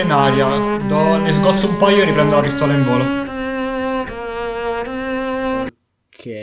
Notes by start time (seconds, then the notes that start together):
0.00 G#3
0.80 G3
1.63 G#3
2.46 C#4
3.26 C4
4.08 A#3
4.85 C4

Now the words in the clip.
in aria, do- ne sgozzo un paio e riprendo la pistola in volo. Ok,